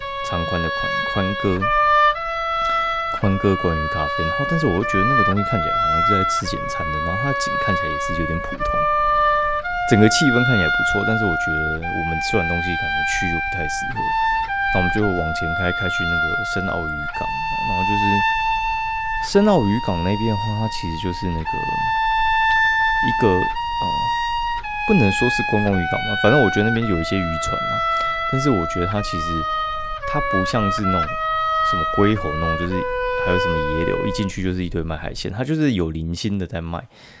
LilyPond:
\new Staff \with { instrumentName = "oboe" } { \time 4/4 \tempo 4 = 56 cis''4. d''8 e''4 cis''4~ | cis''8 d''8 e''4 cis''2 | d''4 f''2 g''4~ | g''4 a''8 g''8 f''2 |
a''2 ais''2 | a''2 ais''4 gis''4 | fis''4 e''2 dis''4 | cis''8 dis''16 e''16 dis''4 cis''8 b'4. | }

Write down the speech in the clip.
长宽的宽，宽哥，宽哥关于咖啡。然后，但是我会觉得那个东西看起来好像是在吃简餐的，然后它的景看起来也是有点普通，整个气氛看起来不错，但是我觉得我们吃完东西感觉去就不太适合。那我们就往前开，开去那个深澳渔港，然后就是。深澳渔港那边的话，它其实就是那个一个哦，不能说是观光渔港嘛，反正我觉得那边有一些渔船呐。但是我觉得它其实它不像是那种什么龟吼那种，就是还有什么野柳，一进去就是一堆卖海鲜，它就是有零星的在卖，